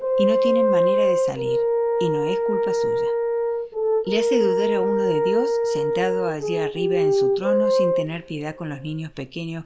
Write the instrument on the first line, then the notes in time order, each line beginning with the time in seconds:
horn
0.00 C5
1.35 A#4
3.72 A4
4.04 A#4
6.39 G#4
6.74 G4
7.41 C5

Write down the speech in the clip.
y no tienen manera de salir, y no es culpa suya. Le hace dudar a uno de Dios sentado allí arriba en su trono sin tener piedad con los niños pequeños